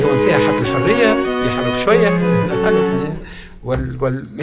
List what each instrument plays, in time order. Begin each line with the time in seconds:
0.00 cello G#3, viola D#4, violin G#4 B4
0.61 cello A#3, viola C#4, violin F#4 C#5
1.24 viola B3, cello B3, violin D#5
1.86 cello F3, viola G#3, violin G#4 C#5
2.20 violin B4
2.48 cello F#3, viola C#4, violin F#4 A4